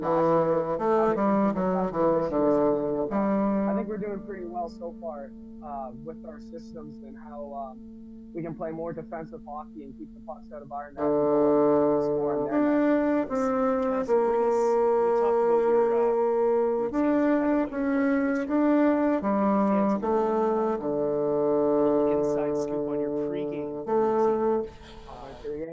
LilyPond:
\new Staff \with { instrumentName = "bassoon" } { \time 4/4 \tempo 4 = 78 e4 a8 g8 fis8 e8 d4 | g4 a2.~ | a1~ | a2~ a16 d4.~ d16~ |
d16 d'4 c'4 ais4.~ ais16~ | ais2 d'4 cis'4 | d'4 g4 a4 d4~ | d2. a4 | }